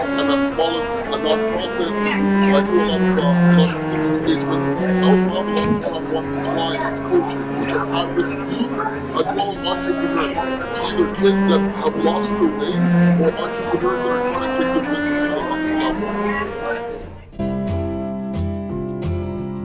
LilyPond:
\new Staff \with { instrumentName = "cello" } { \time 4/4 \tempo 4 = 113 cis'4 ais4 a4 ais8 gis8 | g4 gis8 fis8 f4 dis4 | cis4 fis4 gis4 cis4~ | cis1~ |
cis2 cis'4. c'8 | ais8 gis8 g4 gis2 | f4 ais4 b4 c'4 | d'4 dis'4 gis4 ais4 | }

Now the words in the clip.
and as small as a non-profit. I do a lot of uh, a lot of speaking engagements. I also have a lot of one-on-one clients, coaching, which are at-risk youth as well as entrepreneurs, either kids that have lost their way or entrepreneurs that are trying to take their business to the next level.